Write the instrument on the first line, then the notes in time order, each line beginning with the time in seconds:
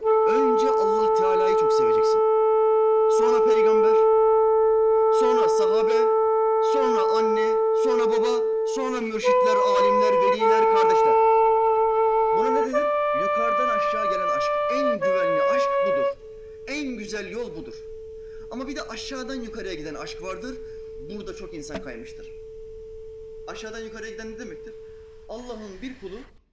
saxophone
0.00 A4
9.22 B4
10.36 A4
12.71 D5
14.98 C#5
16.14 A4